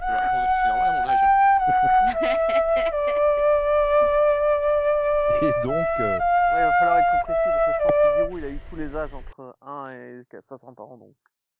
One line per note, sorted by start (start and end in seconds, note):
0.00 1.05 F#5
1.06 1.58 G5
1.58 2.11 F#5
2.12 2.91 E5
2.91 5.67 D5
5.67 6.18 E5
6.18 7.24 F5
7.26 7.78 E5
7.78 8.31 D5